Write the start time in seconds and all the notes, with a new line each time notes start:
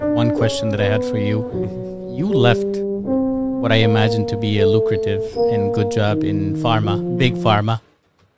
0.00 D4
0.39 C#4
0.76 B3
1.52 F#3
2.28 G3
3.06 C4
3.80 A#3
4.55 A3
5.35 A#3
6.07 D#3
6.84 F3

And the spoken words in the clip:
one question that I had for you. You left what I imagine to be a lucrative and good job in pharma, big pharma,